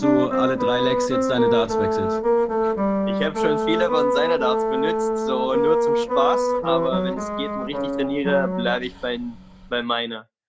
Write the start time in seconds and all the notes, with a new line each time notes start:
0.00 D4
0.30 C4
0.57 B3
1.09 C4
1.36 A#3
1.68 A3
2.22 A#3
2.47 A3
2.75 G3
3.34 A3
3.86 B3
4.38 A3
5.51 A#3
6.08 B3
6.62 E3
6.90 F#3
7.15 G#3
7.71 C#3
8.23 F#3